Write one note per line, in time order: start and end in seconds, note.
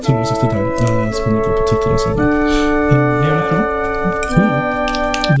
0.00 1.09 C#4
0.00 1.09 E4
0.00 0.53 A4
0.00 2.17 E5
0.53 1.07 B4
1.09 2.15 A3
1.09 4.30 A4
1.09 2.15 C#5
2.15 3.21 D4
2.15 5.36 D5
2.15 4.31 F#5
3.21 4.28 C#4
4.28 5.35 B3
4.28 5.36 D4
4.28 5.36 G5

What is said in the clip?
160 tegn, eh, så kan du gå på Twitter og se der. Eh, det var det. Mm. Det